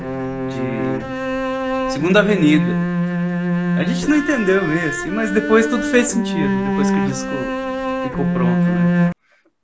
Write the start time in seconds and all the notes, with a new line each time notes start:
0.00 C3
1.00 C4
1.99 F3
4.05 F4
5.07 D4
6.11 G3
7.10 C4
8.14 F3